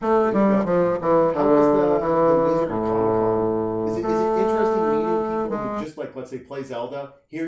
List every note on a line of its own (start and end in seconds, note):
0.01 0.32 A3
0.32 0.65 G3
0.65 0.98 F3
1.01 1.33 E3
1.33 2.00 D3
2.00 2.67 E3
2.67 4.00 A2
4.02 5.48 A3
5.48 5.82 G#3